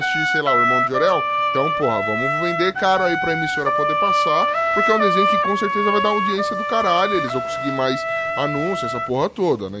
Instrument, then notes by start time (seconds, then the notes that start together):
trumpet
0.00 F#5
0.45 E5
0.93 D5
1.81 E5
2.74 F#5
3.64 D5
4.54 E5
4.99 D5
5.43 C#5
6.37 D5
7.29 E5